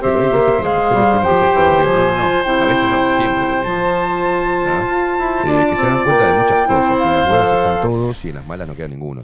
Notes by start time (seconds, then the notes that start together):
0.00 C4 G4 C5 E5
0.31 A#3
0.59 G#3 G#4 F5
0.93 G3
1.22 F3 G4 G5
1.53 E3
1.82 F3 G#5
2.13 F4
2.43 C3 E4 G5
3.63 F3 F4 A5
4.86 F4
5.19 E4
5.46 D4 D5
5.76 C4
6.06 A#3 G5
6.65 C4 E4 C5
6.98 F5
7.29 F3 A4